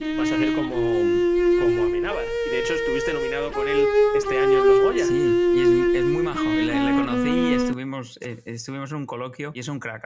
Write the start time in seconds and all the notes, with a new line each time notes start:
0.01 D#4
0.72 F4
2.09 A#4
3.52 G#4
4.24 G4
4.92 F4
6.34 D#4
6.71 C#4
7.08 B3